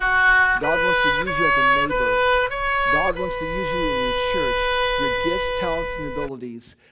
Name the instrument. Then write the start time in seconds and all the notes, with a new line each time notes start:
oboe
0.00 F#4
0.62 B4
1.26 C#5
1.89 B4
2.50 C#5
3.15 B4